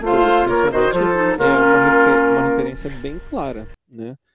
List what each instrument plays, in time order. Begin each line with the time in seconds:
0.00 bassoon A3, clarinet F4, oboe C5, flute F5
0.47 bassoon A#3, oboe A#4, flute C#5
0.71 bassoon D#3, clarinet F#4, oboe C5, flute D#5
0.92 bassoon F3, clarinet F4, oboe A4, flute C5
1.14 clarinet D#4
1.37 bassoon A#3, clarinet C#4, oboe F4, flute A#4